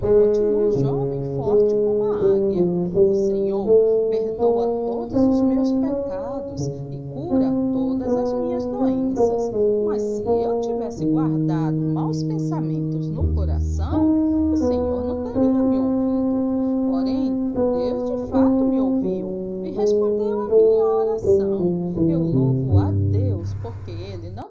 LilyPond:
\new Staff \with { instrumentName = "tuba" } { \time 4/4 \tempo 4 = 82 gis4 cis4 gis4 g8 f8 | g4 a4 ais4 c'4 | cis'4 cis4 c'4 b4 | c'8 ais8 gis4 ais4 dis4~ |
dis2 dis,4 dis'4 | b4 c'2. | b4 c'4 fis4 gis4 | a4 g8 f8 e8 c8 g,4 | }